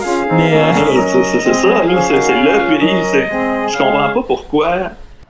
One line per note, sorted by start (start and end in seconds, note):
0.00 0.27 C#4
0.00 0.25 F4
0.00 0.49 G#4
0.00 0.92 F5
0.26 0.49 C4
0.26 0.49 D#4
0.49 0.72 A#3
0.49 1.41 C#4
0.49 1.42 A#4
0.76 0.96 G#3
0.95 1.43 F#3
0.95 1.87 D#5
1.41 1.63 G#3
1.41 1.87 C4
1.41 2.12 G#4
1.63 1.86 F#3
1.87 2.10 F3
1.87 3.26 C#4
1.87 2.79 F5
2.10 2.33 D#3
2.10 2.35 F#4
2.33 2.79 C#3
2.33 2.56 G#4
2.56 2.79 F4
2.79 3.26 F#3
2.79 3.26 A#4
2.79 3.72 D#5
3.26 3.72 G#3
3.26 3.76 C4
3.26 4.22 G#4
3.72 4.18 C#3
3.72 4.23 G#3
3.72 4.19 F5